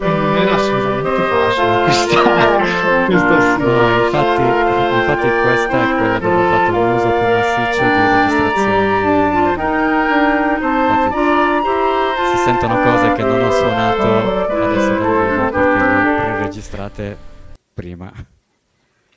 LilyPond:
<<
  \new Staff \with { instrumentName = "flute" } { \time 4/4 \tempo 4 = 116 d''2 dis''4 f''4 | d''4 c''4 ais'4 d''4 | f''4. g''2~ g''8 | a''4 f''2 g''4 |
ais''4. a''4 g''4.~ | g''8 a''4 ais''2 a''8~ | a''8 g''8 f''8 e''4 f''8 e''8 d''8~ | d''8 c''4. b'4 a'4 | }
  \new Staff \with { instrumentName = "oboe" } { \time 4/4 b'2 c''2 | ais'4 a'4 f'4 ais'4 | c''8 ais'8 c''4 d''4 c''8 ais'8 | a'4 d''2.~ |
d''2~ d''16 c''16 ais'4.~ | ais'8 c''4 d''4 c''4.~ | c''8 d''4 c''2~ c''8 | b'4 a'4 g'2 | }
  \new Staff \with { instrumentName = "clarinet" } { \time 4/4 g'2. f'4~ | f'4. c'8 d'4 f'4~ | f'2. e'4 | f'2 ais'4 d'4~ |
d'8 g'4. f'8 dis'4.~ | dis'4. f'4 g'4 f'8~ | f'8 d'4 g'4 a'4. | e'4. d'16 c'16 d'2 | }
  \new Staff \with { instrumentName = "bassoon" } { \time 4/4 g2 c'8 ais8 a4 | ais4 f4 ais,4 ais4 | a2 ais4 c'4 | f4 ais2. |
a8 g4 d'4 dis'4 d'8~ | d'8 c'4 d'4 e'4 f'8~ | f'8 b4 c'8 b8 a8 g8 fis8 | gis8 g8 a4 b8 c'8 d'4 | }
>>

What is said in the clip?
E non era assolutamente facile questa, eh. questa sigla. No, infatti, infatti questa è quella dove ho fatto un uso più massiccio di registrazioni. Infatti si sentono cose che non ho suonato adesso dal vivo perché le ho pre-registrate prima.